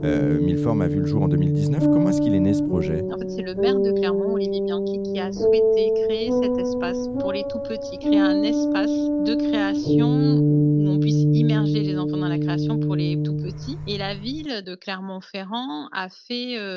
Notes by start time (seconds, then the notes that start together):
0.00 D3
1.78 D4
2.68 F#3
3.56 G3
5.39 A3
6.26 B3
7.14 C#4
8.03 D4
9.85 D3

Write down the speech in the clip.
Milleforme a vu le jour en 2019. Comment est-ce qu'il est né ce projet? En fait, c'est le maire de Clermont, Olivier Bianchi, qui a souhaité créer cet espace pour les tout petits, créer un espace de création où on puisse immerger les enfants dans la création pour les tout petits. Et la ville de Clermont-Ferrand a fait